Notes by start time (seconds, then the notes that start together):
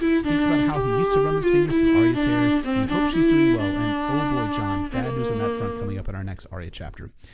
0.00 E4
0.24 D4
0.74 G4
1.42 F4
1.70 E4
2.14 D4
2.64 C4
2.88 D4
3.12 E4
3.58 D4
4.92 C4
5.03 A#3